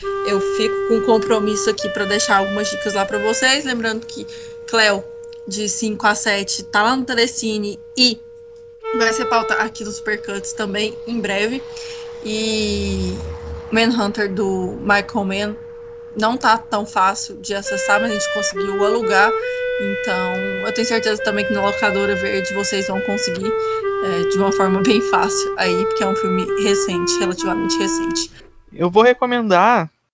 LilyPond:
\new Staff \with { instrumentName = "clarinet" } { \time 4/4 \tempo 4 = 68 g'2 d''4. c''8 | ais'1~ | ais'2 a'4 ais'4~ | ais'1~ |
ais'1 | c''8 d''8 g'8 a'8 b'2 | c''2 b'8 a'8 g'4~ | g'4 a'4 g'8 f'8 e'4 | }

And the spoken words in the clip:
eu fico com compromisso aqui para deixar algumas dicas lá para vocês, lembrando que Cleo de 5 a 7 tá lá no Telecine e vai ser pauta aqui no Supercuts também em breve. E Manhunter do Michael Mann não tá tão fácil de acessar, mas a gente conseguiu alugar. Então, eu tenho certeza também que na locadora verde vocês vão conseguir é, de uma forma bem fácil aí, porque é um filme recente, relativamente recente. Eu vou recomendar